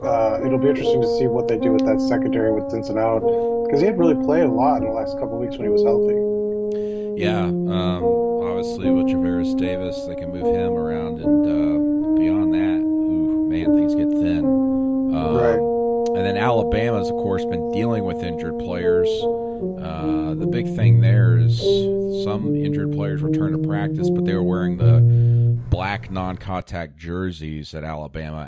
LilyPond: \new Staff \with { instrumentName = "tuba" } { \time 4/4 \tempo 4 = 75 cis'8 c'8 ais4 c'4 cis'4 | ais4 c'4 cis'4 gis4~ | gis4 f4 ais4 c'4 | cis'4 ais4 d'4 dis'4~ |
dis'4 d'4 c'4 ais4~ | ais2.~ ais8 a8 | ais8 fis8 dis8 f8 ais,4 g4 | d4 dis4 f4 ais,4 | }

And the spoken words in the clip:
Uh, it'll be interesting to see what they do with that secondary with Dinson out because he had really played a lot in the last couple weeks when he was healthy. Yeah. Um, obviously with Javaris Davis, they can move him around and, uh, but beyond that, ooh, man, things get thin. Um, Right. and then Alabama's of course been dealing with injured players. Uh, the big thing there is some injured players returned to practice, but they were wearing the black non-contact jerseys at Alabama.